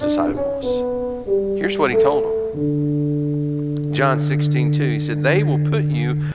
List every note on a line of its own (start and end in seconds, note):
0.00 0.29 D4
0.35 0.62 C#4
0.62 1.25 B3
1.26 1.89 G3
1.91 2.53 A3
2.53 6.32 D3